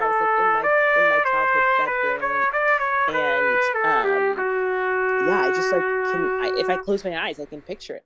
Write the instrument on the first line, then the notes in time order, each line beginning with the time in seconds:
trumpet
0.00 A4
0.62 D5
1.24 C5
1.86 B4
2.20 C#5
2.52 D5
2.79 C#5
3.13 B4
3.74 A4
4.04 G4
4.37 F#4